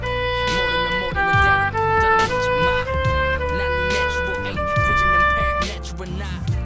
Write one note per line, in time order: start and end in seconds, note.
0.02 1.14 B4
1.14 1.71 G4
1.73 2.28 A4
2.28 2.85 B4
2.85 3.39 C5
3.39 4.52 B4
4.55 5.66 D5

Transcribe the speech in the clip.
모르면 모르는 대로 너는 묻지 마 난네 natural ain't 뒤지는 pair natural not